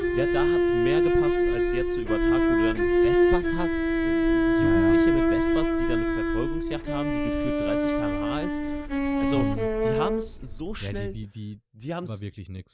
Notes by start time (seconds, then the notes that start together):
0.00 F4
2.07 E4
2.76 F4
3.43 E4
6.84 D4
8.89 C#4
9.56 A3